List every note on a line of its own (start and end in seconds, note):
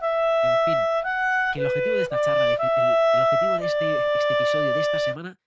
0.00 1.03 E5
1.03 1.55 F#5
1.56 2.08 B4
2.09 2.58 D5
2.58 3.59 E5
3.59 5.15 D5